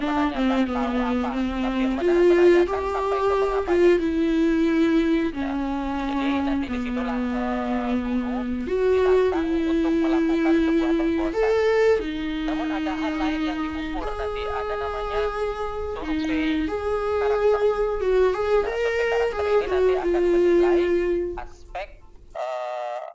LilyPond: \new Staff \with { instrumentName = "viola" } { \time 4/4 \tempo 4 = 90 d'8 c'8 b4 c'4 f'4 | g'4. f'8 e'2 | cis'2 b2~ | b4 fis'4 e'2~ |
e'4 a'4 dis'2~ | dis'4 gis'2. | dis'4 gis'2 fis'8 gis'8 | ais'4 gis'8 fis'8 f'2 | }